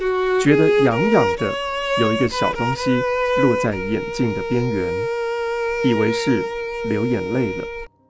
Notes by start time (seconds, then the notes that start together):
0.00 F#4
0.47 G#4
0.91 A#4
1.37 C#5
2.30 B4
2.54 A#4
2.76 B4
3.71 A#4